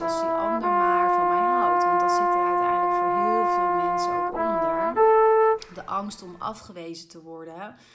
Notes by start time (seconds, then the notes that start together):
0.00 E4
0.62 F4
4.35 E4
4.96 A4